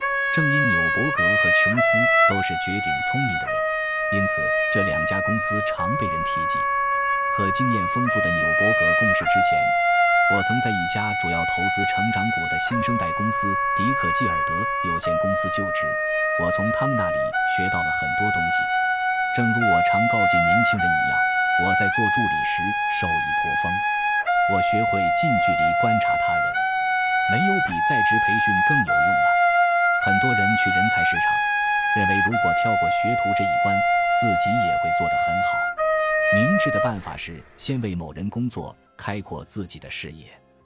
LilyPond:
\new Staff \with { instrumentName = "trumpet" } { \time 4/4 \tempo 4 = 52 cis''4 dis''8 e''8 fis''4 dis''4~ | dis''4 cis''2 dis''4 | f''4 fis''2 cis''4~ | cis''4 dis''2 fis''4~ |
fis''4 f''4 fis''4 gis''4~ | gis''4 f''2 fis''4 | gis''4 f''4 fis''4 gis''4 | f''2. dis''4 | }